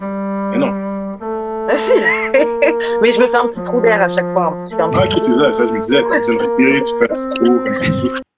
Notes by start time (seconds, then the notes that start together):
0.00 G3
1.20 A3
2.34 A#3
3.55 F3
4.70 A3
5.89 A#3
7.08 C4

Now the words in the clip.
Mais non. mais je me fais un petit trou d'air à chaque fois. Je fais un ah, ok, c'est ça, ça, je me disais, tu as besoin de respirer, tu fais un petit trou comme ça.